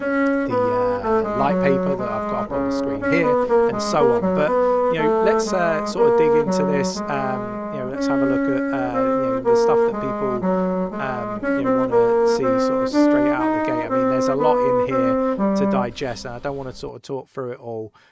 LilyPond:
\new Staff \with { instrumentName = "bassoon" } { \time 4/4 \tempo 4 = 121 cis'4 b4 a8 gis8 fis4 | gis4 cis4 cis'8 b8 ais8 gis8 | ais8 fis8 b4 a4 gis4 | ais4 fis4 gis2 |
cis'2 c'4 ais4 | gis4 fis4 gis4 cis'8 c'8 | ais4 c'4 d'4 dis'4 | c'4 b4 c'4 g4 | }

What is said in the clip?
the uh, light paper that I've got up on the screen here, and so on. But you know, let's uh, sort of dig into this. Um, you know, let's have a look at uh, you know the stuff that people um, you know want to see sort of straight out the gate. I mean, there's a lot in here to digest, and I don't want to sort of talk through it all.